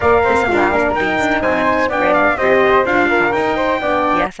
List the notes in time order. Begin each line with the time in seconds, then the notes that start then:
0.00 A#3 A#4 D5 F5
0.23 C4 C5
0.48 D4 F4 A#4
0.71 A#3 D4
0.94 D#4 G5
1.19 D4
1.41 C4 C5 G#5
1.88 B3 D4 D5 G5
2.14 F5
2.36 C4 G4 C5 D#5
2.84 D4 F4 F5
3.08 A#4
3.32 D#4 G5
3.56 C5
3.80 B3 D4 D5